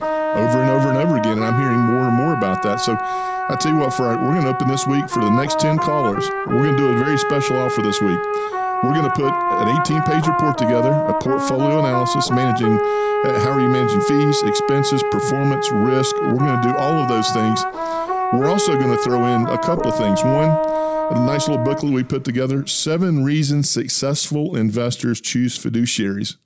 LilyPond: \new Staff \with { instrumentName = "trombone" } { \time 4/4 \tempo 4 = 88 dis'2 fis'2~ | fis'2.~ fis'8 f'8 | dis'8 f'8 g'8 gis'2~ gis'8~ | gis'8 fis'4 f'4 fis'8 f'8 dis'8~ |
dis'8 cis'8 dis'8 f'8 fis'8 gis'4.~ | gis'1 | fis'2 e'8 fis'8 gis'4 | fis'8 e'8 dis'2. | }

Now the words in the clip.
over and over and over again, and I'm hearing more and more about that. So I tell you what, for our, we're going to open this week for the next 10 callers. We're going to do a very special offer this week. We're going to put an 18 page report together, a portfolio analysis, managing uh, how are you managing fees, expenses, performance, risk. We're going to do all of those things. We're also going to throw in a couple of things. One, a nice little booklet we put together seven reasons successful investors choose fiduciaries.